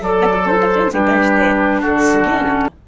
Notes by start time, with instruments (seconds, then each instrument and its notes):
0.00 bassoon F#3, oboe A4, clarinet A4, flute D5
0.46 flute C5
0.92 bassoon G3, clarinet D4, oboe G4, flute B4
1.80 bassoon D3, oboe F#4, flute A4
2.30 clarinet C#4